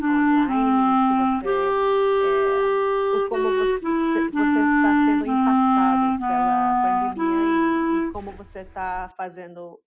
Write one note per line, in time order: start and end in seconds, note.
0.00 0.47 D4
0.47 1.42 C4
1.43 3.30 G4
3.30 3.78 F#4
3.81 4.29 E4
4.32 5.24 D4
5.24 6.18 C4
6.18 7.13 B3
7.16 8.11 E4